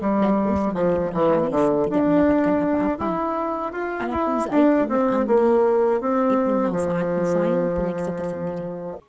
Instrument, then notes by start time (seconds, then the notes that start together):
bassoon
0.00 G3
0.73 F3
1.12 E3
1.50 D3
1.89 D4
2.98 E4
3.72 F4
4.10 E4
4.50 D4
4.89 C4
5.27 A#3
6.00 C4
6.71 F3